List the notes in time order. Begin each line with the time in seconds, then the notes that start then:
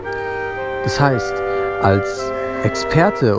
0.00 D#4 G4 A#4 G5
0.55 C5
1.08 B3 D5 F5
2.15 C4 C5 E5
2.71 A#4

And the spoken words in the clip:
Das heißt, als Experte